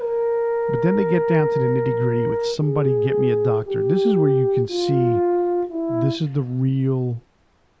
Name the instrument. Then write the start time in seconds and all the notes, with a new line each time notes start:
horn
0.00 A#4
2.61 G#4
3.66 G4
4.68 F4
5.69 E4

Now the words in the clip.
But then they get down to the nitty gritty with somebody get me a doctor. This is where you can see this is the real